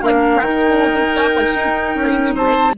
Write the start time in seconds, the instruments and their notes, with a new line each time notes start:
0.00 bassoon A#3, clarinet D4, oboe A#4, flute F5
0.41 bassoon D#3, clarinet D#4, flute G5
1.54 bassoon D#4
1.95 bassoon C#4
2.34 bassoon C4, oboe C5, flute A5